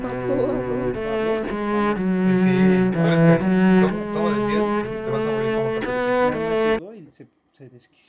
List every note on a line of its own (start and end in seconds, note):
0.00 0.94 B2
0.94 1.43 A3
1.50 1.96 G#3
1.96 2.93 F#3
2.94 3.40 E3
3.40 3.88 F#3
3.89 4.84 G#3
4.84 5.81 A3
5.84 6.32 B3
6.32 6.79 A3